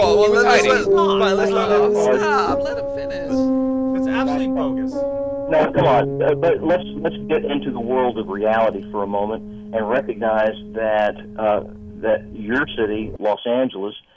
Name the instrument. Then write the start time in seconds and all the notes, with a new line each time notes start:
tuba
0.01 G#3
0.84 G3
1.64 G#3
2.48 C#4
3.28 C4
4.91 C#4
5.76 C#3
6.55 G#3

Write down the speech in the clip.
Well, well, he was let's, hiding. let's, He's not. fine, let's let him. stop. Let him finish. That's absolutely bogus. No, come on. Uh, let, let's let's get into the world of reality for a moment and recognize that uh, that your city, Los Angeles,